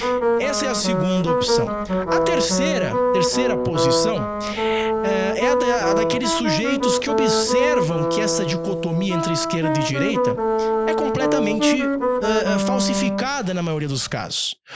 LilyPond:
\new Staff \with { instrumentName = "bassoon" } { \time 4/4 \tempo 4 = 145 b8 ais8 gis4 fis4 b8 ais8 | gis8 fis8 e4 fis4 b4 | b,4 e4 gis4 a4~ | a4 b4 e4 e'8 dis'8 |
cis'8 b8 a4 b4 e4~ | e2 e'4~ e'16 dis'8. | cis'8 b8 a2 d4 | d'8 cis'8 b8 a8 g2 | }